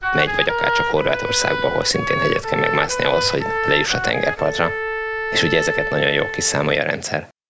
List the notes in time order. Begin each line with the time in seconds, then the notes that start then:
0.01 F#4
0.26 G#4
0.47 A#4
0.95 B4
1.92 C#5
2.43 A4
2.89 B4
3.39 A4
3.88 F#4
4.12 G#4
4.37 A4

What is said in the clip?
megy, vagy akár csak Horvátországba, ahol szintén hegyet kell megmászni ahhoz, hogy lejuss a tengerpartra. És ugye ezeket nagyon jól kiszámolja a rendszer.